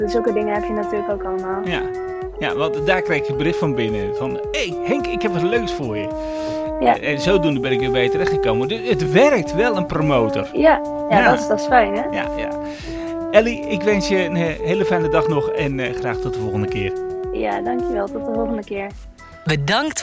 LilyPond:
\new Staff \with { instrumentName = "horn" } { \time 4/4 \tempo 4 = 103 f'2 fis'2 | gis'1 | f'2 dis'2 | d'4 g'2 fis'4 |
d'4 cis'4 d'2~ | d'2 e'4 d'4~ | d'4 a'2 fis'4~ | fis'2 f'4 cis'4 | }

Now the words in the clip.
zulke dingen heb je natuurlijk ook allemaal. Ja. Ja, want daar krijg je bericht van binnen. Van, hé hey, Henk, ik heb wat leuks voor je. Ja. En zodoende ben ik weer bij je terechtgekomen. Dus het werkt wel, een promotor. Ja, ja, Ja. Dat, is, dat is fijn hè? Ja, ja. Ellie, ik wens je een eh, hele fijne dag nog en eh, graag tot de volgende keer. Ja, dankjewel. Tot de volgende keer. Bedankt